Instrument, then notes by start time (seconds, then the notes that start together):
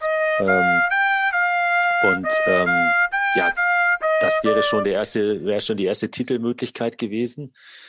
trumpet
0.00 D#5
0.46 F5
0.90 G5
1.32 F5
2.23 D#5
2.65 F5
3.11 G5
3.56 F5
4.01 D#5
4.45 D5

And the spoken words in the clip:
Ähm, und ähm, ja, das wäre schon der erste, wäre schon die erste Titelmöglichkeit gewesen.